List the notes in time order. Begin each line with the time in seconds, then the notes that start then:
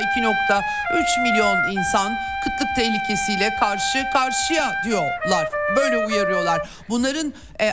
0.00 G5
0.58 G#5
0.85 F5
1.75 G5
4.90 F5
5.20 D#5
5.51 D5
5.79 D#5
6.10 D5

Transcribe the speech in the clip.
2.3 milyon insan kıtlık tehlikesiyle karşı karşıya diyorlar. Böyle uyarıyorlar. Bunların e,